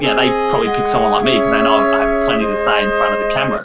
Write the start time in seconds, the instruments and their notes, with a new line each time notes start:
0.00 bassoon C4, clarinet G#4, oboe D#5, flute G#5
0.63 bassoon G#3, flute F#5
1.21 bassoon C#4, oboe C#5, flute E5
2.39 bassoon G#3, oboe C5, flute D#5